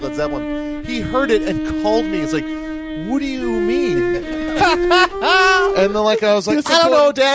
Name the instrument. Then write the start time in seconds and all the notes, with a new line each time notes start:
viola
0.00 D4
0.83 D#4
3.41 F4
4.22 D#4
4.64 F4
5.10 G4